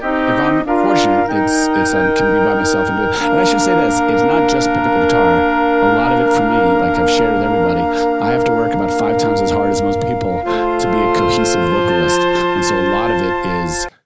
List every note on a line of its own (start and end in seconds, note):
0.00 0.64 C4
0.00 0.65 D#4
0.00 0.63 G4
0.00 0.64 D#5
0.64 1.27 D4
0.64 1.26 F4
0.64 10.45 A#4
0.64 1.27 F5
1.26 3.16 D#4
1.26 1.89 D#4
1.26 3.17 G5
1.89 3.16 D#3
3.16 10.43 A#3
3.16 10.42 D4
3.16 11.68 F5
10.42 11.70 A3
10.42 13.89 F4
10.42 13.89 C5
11.68 12.97 F3
11.68 13.89 A5
12.98 13.89 F4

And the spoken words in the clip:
If I'm fortunate, it's it's I can be by myself and do it. And I should say this: it's not just pick up the guitar. A lot of it for me, like I've shared with everybody, I have to work about five times as hard as most people to be a cohesive vocalist, and so a lot of it is